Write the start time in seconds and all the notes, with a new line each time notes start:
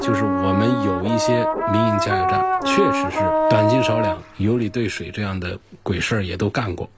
0.00 C#4
1.04 D#4
1.58 E4
2.09 F#4
2.61 C#4
3.15 D#4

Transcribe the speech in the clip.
就是我们有一些民营加油站，确实是短斤少两、油里兑水这样的鬼事儿也都干过。